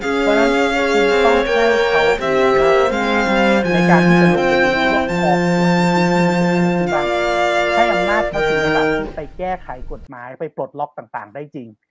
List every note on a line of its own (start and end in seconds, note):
0.00 0.73 C#4
0.00 1.09 C#4
0.00 0.72 G#4
0.00 1.45 F5
0.74 1.45 G#4
0.74 2.18 C#5
1.09 1.45 C4
1.45 2.18 A#3
1.45 2.18 A#4
1.45 2.18 G5
2.18 2.55 C4
2.18 2.89 G4
2.18 6.88 C5
2.18 2.91 E5
2.57 2.90 A#3
2.89 3.26 G#3
2.89 3.61 C4
2.89 3.64 F5
3.27 3.63 G3
3.63 4.35 F3
3.63 4.71 F4
3.63 4.36 G#5
4.35 5.07 C4
4.35 5.08 G5
4.71 5.08 E4
5.08 6.89 F3
5.08 8.33 F4
5.08 6.86 A5
6.86 8.32 A#3
6.86 8.34 D5
6.86 8.30 F5
8.32 9.04 D#3
8.32 9.07 D#4
8.32 9.06 A#4
8.32 9.05 G5